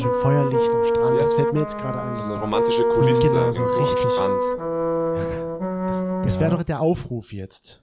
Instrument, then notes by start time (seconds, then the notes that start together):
bassoon
0.00 B3
0.51 A#3
1.54 G#3
2.51 A#3
3.55 B3
4.57 E3
5.58 F#3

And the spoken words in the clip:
schön Feuerlicht am Strand. Ja. Das fällt mir jetzt gerade ein. So dass eine da- romantische Kulisse Genau, so richtig. am Strand. Das, Das ja. wäre doch der Aufruf jetzt.